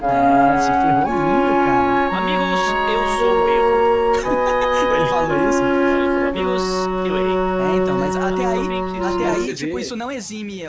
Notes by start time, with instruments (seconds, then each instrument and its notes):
0.00 bassoon C#3, clarinet C#4, oboe G#4, flute F5
0.51 flute F#5
1.04 bassoon C#4, clarinet F4, oboe C#5, flute G#5
2.09 bassoon F#3, clarinet F#4, flute A#5
2.65 bassoon G#3
3.17 bassoon A#3
4.22 bassoon B3, oboe D#5, flute G#5
5.27 bassoon C#4, clarinet F4, oboe C#5
6.31 bassoon F#3, clarinet F#4, flute A#5
8.96 clarinet F4